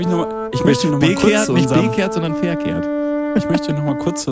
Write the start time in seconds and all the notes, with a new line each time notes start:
0.00 A3
0.51 B3
1.01 C#4
1.51 A3
2.25 D4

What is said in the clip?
ich noch mal, ich möchte noch mal kurz zu nicht unserem, bekehrt, sondern verkehrt. ich möchte noch mal kurz zu